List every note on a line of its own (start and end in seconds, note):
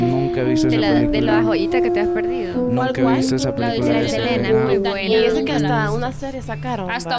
0.00 0.42 F4
0.42 0.84 D#4
0.85 1.27 D4
1.28 1.69 E4
1.69 2.54 F4
2.54 2.96 B3
2.96 3.38 C4
3.38 3.80 C#4
3.80 4.01 D4
4.04 4.23 C#4
4.23 4.44 B3
4.46 4.66 A3
4.66 5.06 G3
5.06 5.49 A3
5.49 5.91 D3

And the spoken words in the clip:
nunca he visto De esa la, de película. la joyita que te has perdido. Nunca he ¿Cuál, visto esa cuál? La de película de Selena, Selena. es muy buena. Y ese que la hasta una serie sacaron. Hasta